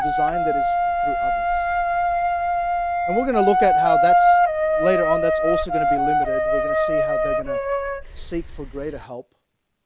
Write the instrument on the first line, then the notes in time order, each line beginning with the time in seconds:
flute
0.00 F#5
0.32 F5
3.29 F#5
3.87 F5
4.46 D#5
5.68 F5
5.95 F#5
6.24 D#5
7.44 C#5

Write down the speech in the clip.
designed it is through others. And we're going to look at how that's later on, that's also going to be limited. We're going to see how they're going to seek for greater help.